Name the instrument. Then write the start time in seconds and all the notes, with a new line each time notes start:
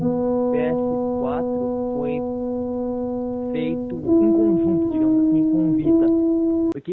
tuba
0.00 B3
4.06 E4
4.89 D#4
5.84 E4